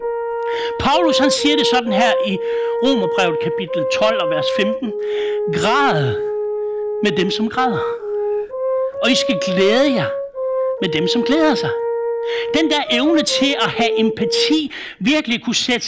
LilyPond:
\new Staff \with { instrumentName = "horn" } { \time 4/4 \tempo 4 = 131 ais'2 c''4 ais'4 | c''4 ais'2. | c''2~ c''8 gis'4.~ | gis'1~ |
gis'8 ais'4 gis'4 c''4 cis''8~ | cis''2~ cis''8 c''4 ais'8~ | ais'1 | dis''8 d''8 c''8 ais'8 a'4 ais'4 | }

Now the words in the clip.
Paulus han siger det sådan her i Romerbrevet kapitel 12 og vers 15. Græd med dem, som græder. Og I skal glæde jer med dem, som glæder sig. Den der evne til at have empati, virkelig kunne sætte